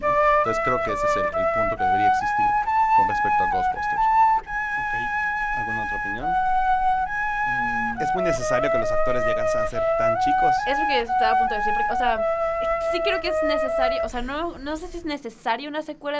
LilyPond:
\new Staff \with { instrumentName = "flute" } { \time 4/4 \tempo 4 = 136 d''4 e''4 d''4 e''4 | fis''4 gis''4 a''4 gis''4 | fis''8 gis''8 a''4 gis''2~ | gis''2 fis''2 |
gis''2 fis''8 e''8 dis''8 e''8 | dis''2 e''4 fis''4 | gis''4 fis''4 gis''4 fis''8 e''8~ | e''2 dis''4 e''4 | }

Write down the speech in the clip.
¿no? Entonces creo que ese es el, el punto que debería existir con respecto a Ghostbusters. Ok. ¿Alguna otra opinión? Mm, Es muy necesario que los actores lleguen a ser tan chicos. Es lo que estaba a punto de decir, porque, o sea, sí creo que es necesario, o sea, no, no sé si es necesario una secuela